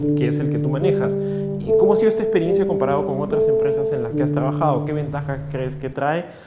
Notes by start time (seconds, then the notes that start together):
0.00 D3
0.80 G3
1.66 A3
2.45 G3
3.29 A3
4.10 D3